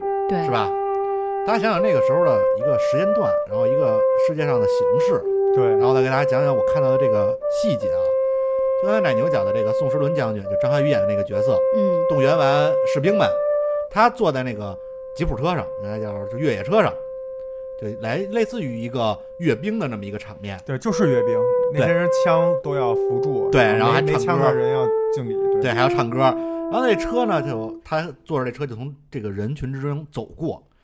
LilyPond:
\new Staff \with { instrumentName = "horn" } { \time 4/4 \tempo 4 = 69 g'2 c''4 d''4 | c''4 b'4 g'4 c''4~ | c''8 d''8 c''2. | d''4 c''2 d''4 |
c''1~ | c''1 | b'4 c''4 g'2 | a'4 g'8 f'8 e'2 | }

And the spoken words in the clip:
对，是？吧？大家想想那个时候的一个时间段，然后一个世界上的形势，对，然后再给大家讲讲我看到的这个细节啊。就刚才奶牛讲的这个宋时轮将军，就张涵予演的那个角色，嗯动员完士兵们，他坐在那个吉普车上，应该叫就越野车上，就来类似于一个阅兵的那么一个场面。对，就是阅兵，那些人枪都要扶住，对然后还没没枪歌的人要敬礼，对对，还要唱歌。然后那车呢，就他坐着这车就从这个人群之中走过。